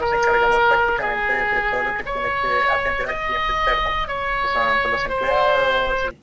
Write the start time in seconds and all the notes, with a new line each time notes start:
0.00 A#4
1.00 G#4
2.05 C#5
3.07 D#5
4.07 C#5
5.08 C5